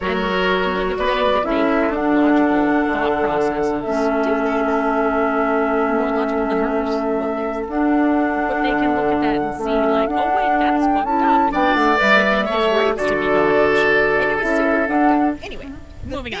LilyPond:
<<
  \new Staff \with { instrumentName = "flute" } { \time 4/4 \tempo 4 = 125 cis''2 d''4 e''4 | fis''1 | e''1~ | e''1 |
fis''1 | e''4 fis''4. g''8 a''4 | g''8 fis''8 e''2 d''4~ | d''2 e''4 fis''4 | }
  \new Staff \with { instrumentName = "oboe" } { \time 4/4 ais'2 b'4 a'4~ | a'1~ | a'1~ | a'1~ |
a'1~ | a'1 | d''2 cis''4 a'4~ | a'1 | }
  \new Staff \with { instrumentName = "clarinet" } { \time 4/4 fis'2. e'4 | d'1 | cis'1~ | cis'1 |
d'1 | cis'4 d'2 e'4 | d'4 b'4 a'8 g'8 fis'4~ | fis'2 e'4 d'4 | }
  \new Staff \with { instrumentName = "bassoon" } { \time 4/4 fis2 b4 cis'4 | d'2 d2 | a1~ | a1 |
d'2 d2 | a4 d'2 cis'4 | b8 a8 g4 a4 d4~ | d2 cis'4 d'4 | }
>>